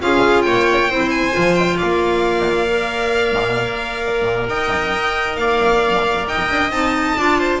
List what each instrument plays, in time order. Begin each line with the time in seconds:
0.00 double bass C#4, clarinet F4, viola G#4, violin F5
0.42 double bass A#3, viola C#5, violin G5
0.89 double bass C4, clarinet E4, viola C5
1.10 violin G#5
1.32 double bass F3, clarinet F4
1.54 violin G5
1.76 viola D5, violin F5
1.82 double bass A#3
2.69 clarinet A#4
4.48 double bass D#4, viola D#5, violin G5
5.36 double bass A#3, viola D5, violin F5
6.27 double bass D#4, viola D#5, violin G5
6.50 double bass D4
6.70 double bass C4, clarinet D#4, violin A5
7.17 double bass D4, clarinet F4, viola D5
7.38 viola C5